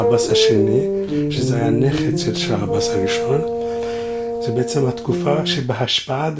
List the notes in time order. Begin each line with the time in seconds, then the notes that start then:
0.00 A#3
0.28 A3
0.54 G3
1.07 D3
1.36 C3
1.58 D3
1.89 D#3
2.11 F3
2.67 A#3
5.07 F3